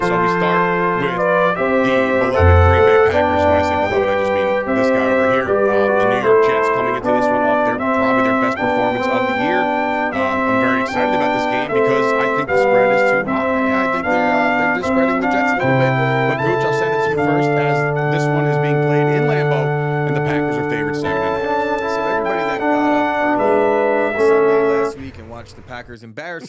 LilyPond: <<
  \new Staff \with { instrumentName = "trumpet" } { \time 4/4 \tempo 4 = 77 c''4. d''8 e''4 fis''4 | g''2 e''4 d''4 | c''4 d''4 e''4 g''4~ | g''4 e''4 g''4 e''4 |
f''4 e''4 f''4 e''8 f''8 | g''4 a''4 f''4 fis''4~ | fis''2. a''4~ | a''8 g''8 fis''4 e''2 | }
  \new Staff \with { instrumentName = "horn" } { \time 4/4 a'4. b'8 c''2 | d''4 b'4 c''4 b'4 | a'4 g'2.~ | g'1~ |
g'1 | c''8 ais'8 a'2.~ | a'1~ | a'2 b'4 a'4 | }
  \new Staff \with { instrumentName = "trombone" } { \time 4/4 f'2 g'4 a'4 | d'4 g'2~ g'8 fis'8 | e'4 d'4 c'4 d'8 c'8 | d'4 c'4 d'4 c'4 |
b4 c'4 d'4 c'8 d'8 | e'2 d'2~ | d'2. e'8 d'8 | e'4 d'2 cis'4 | }
  \new Staff \with { instrumentName = "tuba" } { \time 4/4 f2 c'4 f,8 a8 | b4 g4 c'4 g4 | a4 b4 c'4 b4~ | b4 c'4 b4 a4 |
g4 c'4 b4 c'4 | c4 cis4 d2~ | d2 d'4 cis'4~ | cis'4 d'4 gis4 a4 | }
>>